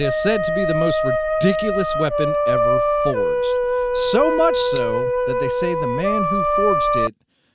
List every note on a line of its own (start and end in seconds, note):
0.00 2.09 D#5
2.09 3.13 D5
3.13 6.02 B4
6.02 7.07 D5